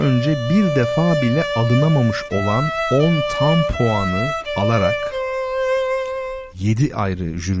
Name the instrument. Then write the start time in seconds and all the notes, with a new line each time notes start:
violin
0.00 D5
2.31 E5
2.99 D5
3.73 E5
4.45 D5
5.11 C5